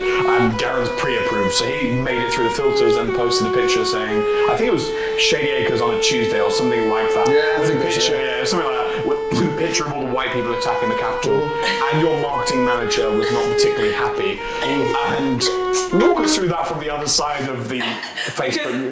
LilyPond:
\new Staff \with { instrumentName = "violin" } { \time 4/4 \tempo 4 = 117 fis'4 b'2. | ais'4 gis'4 fis'2 | gis'4 a'2.~ | a'1~ |
a'1 | b'2 ais'2 | b'4 gis'2. | ais'2 fis'4 f'8 dis'8 | }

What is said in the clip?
And Darren's pre-approved, so he made it through the filters and posted a picture saying I think it was Shady Acres on a Tuesday or something like that. Yeah, with a think that's- picture, yeah. yeah, something like that. With, with a picture of all the white people attacking the Capitol, mm-hmm. and your marketing manager was not particularly happy. Mm. And walk us through that from the other side of the Because, Facebook.